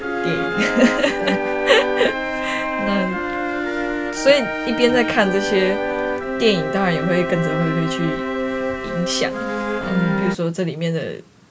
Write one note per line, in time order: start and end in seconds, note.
0.00 0.51 C#4
0.00 0.55 F4
0.00 1.03 G#4
0.00 1.05 F5
0.51 1.03 C4
0.51 1.06 D#4
1.04 2.07 B3
1.04 2.08 D4
1.04 2.06 G4
1.04 3.11 G5
2.06 3.11 C4
2.06 3.10 D#4
2.06 3.61 C5
3.10 4.14 D4
3.10 4.14 F4
3.10 4.14 F5
3.63 5.18 A#4
4.14 5.17 D#4
4.14 6.20 G5
5.18 6.22 B3
5.18 6.21 D4
5.18 9.33 G4
6.20 10.35 C4
6.20 9.31 C4
6.20 9.30 E5
9.31 9.83 G#3
9.31 9.83 G#4
9.31 10.35 F5
9.83 10.35 G3
9.83 10.35 A#4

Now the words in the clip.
电影。那所以一边在看这些电影，当然也会跟着会会去影响。啊、嗯。比如说这里面的